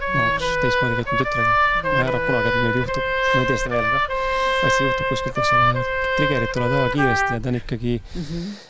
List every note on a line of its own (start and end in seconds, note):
0.00 0.40 C#5
0.40 1.02 B4
1.06 1.23 C#5
1.23 1.83 D5
1.83 2.04 C5
2.05 2.87 B4
2.87 3.69 C5
3.70 4.08 D5
4.08 5.31 C5
5.35 5.74 D5
5.74 6.55 C5
6.55 6.96 B4
6.97 7.38 G4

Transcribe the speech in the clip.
ma hoopis teistmoodi käitun tütrega. ma ei arva kunagi, et mul nüüd juhtub. ma ei tee seda meelega. vaid see juhtub kuskilt, eks ole, ja trigger'id tulevad väga kiiresti ja ta on ikkagi mm -hmm.